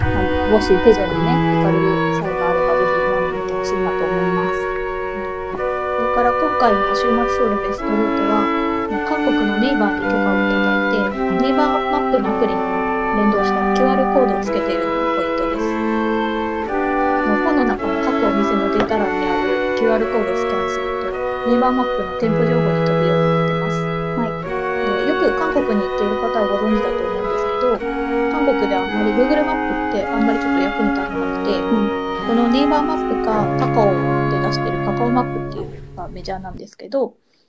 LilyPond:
<<
  \new Staff \with { instrumentName = "oboe" } { \time 4/4 \tempo 4 = 54 b'4. cis''8 d''4 cis''4~ | cis''4 d''2 e''4 | fis''4 f''4 e''4 d''4~ | d''4 e''4 c''4 d''4 |
e''4 fis''4 e''4 dis''4 | e''2 fis''4 dis''4~ | dis''8 e''8 fis''2 f''4 | dis''2 cis''2 | }
  \new Staff \with { instrumentName = "flute" } { \time 4/4 fis'4 gis'8 ais'8 b'4 ais'4~ | ais'4 b'2 a'4~ | a'4 b'4 g'4 a'4 | g'4 b'4 a'4 g'8 fis'8 |
e'4 a'8 b'8 cis''4 b'4~ | b'2 cis''4 b'4~ | b'4 ais'4 gis'2 | ais'4 gis'8 fis'8 f'2 | }
  \new Staff \with { instrumentName = "clarinet" } { \time 4/4 dis'4 e'4 fis'2~ | fis'2 g'4 e'4 | d'2 c'2 | b4 e'2 d'4 |
a'8 g'8 fis'2. | gis'2 fis'2 | gis'4 cis'4 dis'4 cis'4~ | cis'4 c'4 gis2 | }
  \new Staff \with { instrumentName = "double bass" } { \time 4/4 b4 e4 b4 fis4~ | fis4 b2 cis'4 | d'4 g4 c'4 fis4 | g4 gis4 a4 b4 |
cis'4 d'4 ais4 b4 | e2 ais4 b4 | ais8 gis8 ais4 c'4 cis'4 | fis4 gis4 cis2 | }
>>